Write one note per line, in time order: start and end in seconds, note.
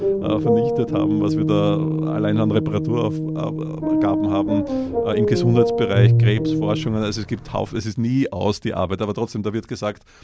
0.00 0.21 G3
0.21 0.42 D#3
0.44 0.87 A#3
0.87 3.81 D#3
3.81 4.45 D#4
4.48 4.67 D4
4.67 4.89 C4
4.93 5.10 A#3
5.10 5.32 G#3
5.32 5.53 F3
5.53 5.93 A#3
5.93 6.35 A#2
6.36 6.79 D#3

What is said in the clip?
vernichtet haben, was wir da allein an Reparaturaufgaben haben, im Gesundheitsbereich, Krebsforschungen. Also es gibt Haufen, es ist nie aus die Arbeit, aber trotzdem, da wird gesagt,